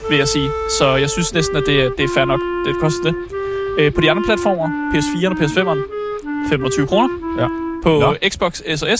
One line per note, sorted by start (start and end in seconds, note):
0.00 1.30 A4
1.32 1.97 G4
1.97 3.27 F4
3.29 3.92 G4
3.92 4.57 F4
4.59 5.22 D4
5.22 5.55 D#4
5.55 5.87 G4
5.88 6.20 G#4
6.21 6.54 D4
6.56 6.88 G4
6.88 7.18 F4
7.18 7.83 E4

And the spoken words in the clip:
vil jeg sige. Så jeg synes næsten, at det er, det er fair nok, det koster det. Øh, på de andre platformer, PS4 og PS5'eren, 520 kroner. Ja. På Nå. Xbox S og